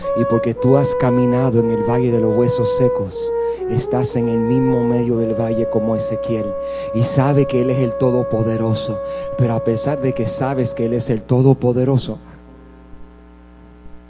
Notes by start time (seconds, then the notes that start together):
0.01 C#5
0.55 B4
1.55 A#4
2.07 B4
3.11 A#4
3.57 F#4
3.83 G#4
4.10 A#4
5.13 C#5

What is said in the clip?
y porque tú has caminado en el valle de los huesos secos. Estás en el mismo medio del valle como Ezequiel y sabe que Él es el Todopoderoso. Pero a pesar de que sabes que Él es el Todopoderoso,